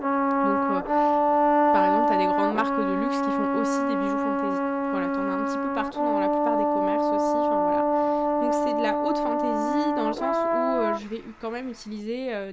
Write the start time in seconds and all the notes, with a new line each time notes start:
0.00 C#4
0.85 D4
2.56 C#4
5.93 D4
10.17 E4